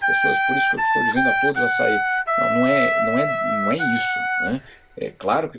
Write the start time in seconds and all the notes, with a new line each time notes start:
0.00 G5
0.77 A5
1.15 G5
1.54 F#5
2.26 E5
3.78 F#5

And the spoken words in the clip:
pessoas, por isso que eu estou dizendo a todos a sair. Não, não é, não é, não é isso. Né? É claro que